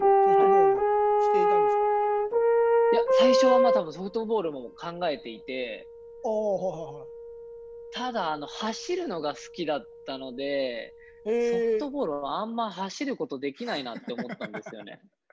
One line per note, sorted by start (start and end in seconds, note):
0.00 0.76 G4
0.76 2.30 G#4
2.31 3.07 A#4
3.07 3.84 C5
3.84 12.30 A#4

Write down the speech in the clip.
ソフトボールしていたんですか、はいいや、最初はまあ多分ソフトボールも考えていて、ただ、あの、走るのが好きだったので、ソフトボールはあんま走ることできないなって思ったんですよね。